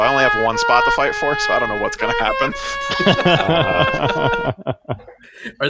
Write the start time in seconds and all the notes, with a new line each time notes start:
0.00 G#4
0.51 A#4
0.98 G#4
1.98 A#4
2.25 C5
2.50 C#5
3.52 C5
4.01 A#4